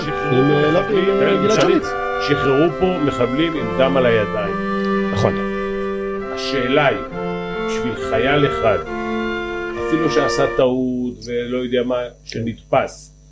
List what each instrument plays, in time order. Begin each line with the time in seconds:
0.00 double bass B3, clarinet G4, viola D5, oboe G5
0.91 double bass C4, viola C5, oboe E5
1.80 double bass B3, viola D5, oboe F5
2.67 double bass C4, viola C5, oboe E5
3.55 double bass F3, clarinet A4, oboe D5
4.43 double bass G3, clarinet G4, viola B4
6.20 double bass C4, viola C5, oboe E5
7.10 double bass F3, clarinet A4, oboe F5
7.53 double bass A3
7.96 double bass C4, clarinet G4, oboe E5
8.42 double bass A#3
8.85 double bass A3, clarinet F4, oboe F5
9.73 double bass A#3, viola A#4, oboe D5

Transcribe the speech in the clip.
שחררו פה אה, לא- מחבלים, עם, אה, כן, גלעד. שליט. שחררו פה מחבלים עם דם על הידיים. נכון. השאלה היא, בשביל חייל אחד, אפילו שעשה טעות ולא יודע מה, שנתפס